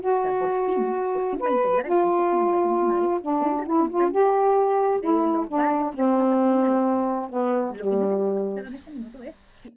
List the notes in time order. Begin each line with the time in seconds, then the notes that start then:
0.00 F#4
1.39 B4
1.83 F4
3.20 D4
3.66 E4
3.89 F4
4.10 G4
5.00 E4
5.47 D4
5.93 C4
7.29 B3
7.75 G3